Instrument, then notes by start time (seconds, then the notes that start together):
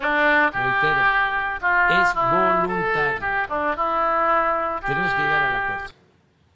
oboe
0.00 D4
0.53 G4
1.61 F4
2.14 E4
2.68 A4
3.20 G4
3.49 D4
3.75 E4
4.81 G4